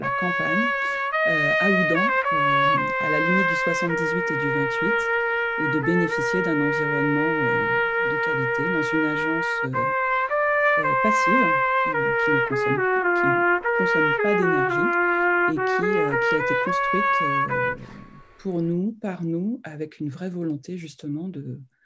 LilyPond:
\new Staff \with { instrumentName = "trumpet" } { \time 4/4 \tempo 4 = 108 cis''2 dis''4. cis''16 c''16 | cis''4 c''2 ais'4~ | ais'2~ ais'8 a'8 ais'4~ | ais'1~ |
ais'4. c''4 d''4 c''8~ | c''4. ais'4 gis'8 fis'8 f'8~ | f'8 ais'4 gis'8 fis'8 f'4. | fis'8 gis'8 ais'8 b'8 cis''4. b'8 | }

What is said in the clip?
la campagne, euh, à Oudan, à la limite du 78 et du 28, et de bénéficier d'un environnement de qualité dans une agence passive euh, qui ne consomme, qui consomme pas d'énergie et qui, euh, qui, a été construite euh, pour nous, par nous, avec une vraie volonté justement